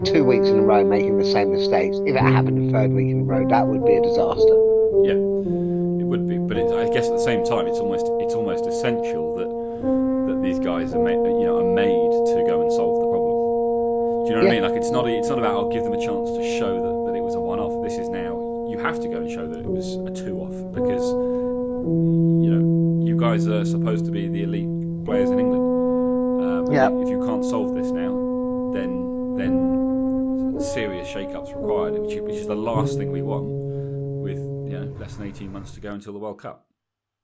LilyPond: \new Staff \with { instrumentName = "tuba" } { \time 4/4 \tempo 4 = 55 g2 c4 c'8 ais8 | a8 g8 f4 ais2~ | ais4 c'4 ais2~ | ais1~ |
ais2 fis4 b4 | e2. b4~ | b2. c'4 | cis'4 gis4 cis2 | }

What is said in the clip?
Two weeks in a row making the same mistakes. If it happened a third week in a row, that would be a disaster. Yeah, it would be, but it, I guess at the same time, it's almost it's almost essential that that these guys are ma- you know are made to go and solve the problem. Do you know what I mean? Like it's not it's not about I'll give them a chance to show that, that it was a one off. This is now you have to go and show that it was a two off because you know you guys are supposed to be the elite players in England. Um, Yeah. If you can't solve this now, then then serious shake-ups required, which which is the last thing we want. With you know less than eighteen months to go until the World Cup.